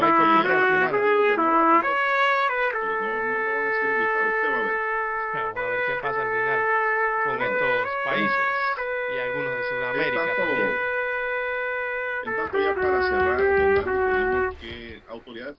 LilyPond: \new Staff \with { instrumentName = "trumpet" } { \time 4/4 \tempo 4 = 132 e'4 fis'4 gis'4 e'4 | cis''4. b'8 a'2~ | a'1~ | a'16 b'4 a'2~ a'8.~ |
a'16 b'4 cis''2 b'8.~ | b'1~ | b'2. a'8 g'8 | fis'4. g'4 fis'4. | }